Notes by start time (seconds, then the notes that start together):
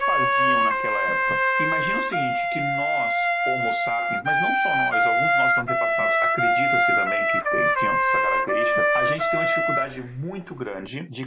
0.00 C#5
0.69 C5
2.11 F5
4.24 G5
4.92 F5
5.67 E5
6.37 F5
7.06 E5
7.44 D5
7.76 C5
8.47 D5
9.19 E5